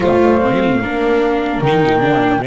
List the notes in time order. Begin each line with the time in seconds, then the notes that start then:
0.00 A3 F4 C5 F5
0.40 C4
0.81 A#3 D4 A#4
1.60 D#3 D#4 G5
1.99 D4